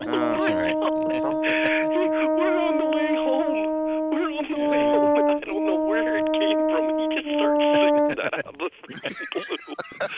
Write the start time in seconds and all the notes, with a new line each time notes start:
0.00 D#4
4.51 D4
5.46 D#4
7.24 D4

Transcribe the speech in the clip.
Uh, right. We're on the way home. We're on the way home, and I don't know where it came from. He just starts singing that out of the freaking blue.